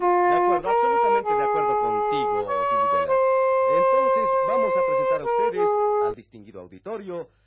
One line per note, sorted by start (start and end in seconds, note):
0.00 0.60 F4
0.65 1.22 A#4
1.22 2.44 G#4
2.45 3.06 C#5
3.06 5.20 C5
5.22 5.52 A#4
5.52 6.13 G#4